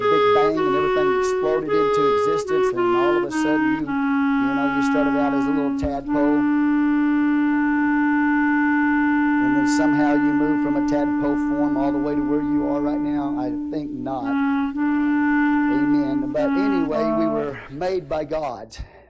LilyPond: \new Staff \with { instrumentName = "clarinet" } { \time 4/4 \tempo 4 = 110 gis'4 fis'2 gis'4~ | gis'8 fis'8 f'4 dis'4 cis'4~ | cis'2. d'4~ | d'1~ |
d'1~ | d'1~ | d'2 cis'4 d'4~ | d'2 cis'4 a4 | }